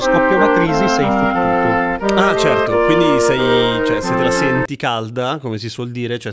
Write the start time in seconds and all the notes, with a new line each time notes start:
0.00 C4 D#4 G4 C5
0.34 A#3 D4
0.65 A3 C4 C5 F5
1.01 G3 A#4
1.33 F3 A4
1.99 G3 G4 A#4 D#5
2.33 A3 C5
2.67 A#3 F4 D5
3.01 A#4
3.34 D#3 G4 C5
3.66 D#4
4.01 F3 C4 A4
4.32 C#4
4.51 D#4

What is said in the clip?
scoppia una crisi, sei fottuto. Ah, certo, quindi sei, cioè, se te la senti calda, come si suol dire, cioè